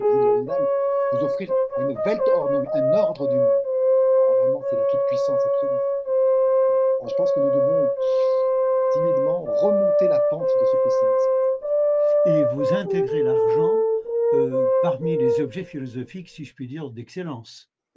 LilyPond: \new Staff \with { instrumentName = "horn" } { \time 4/4 \tempo 4 = 124 gis'4 cis''2 c''8 cis''8 | dis''8 c''8 cis''8 dis''4 cis''4 c''8~ | c''4. cis''2~ cis''8~ | cis''8 c''2 cis''4.~ |
cis''8 c''2. d''8~ | d''4. c''2~ c''8 | d''2 c''8 g'8 a'4~ | a'4 ais'4 c''4 ais'4 | }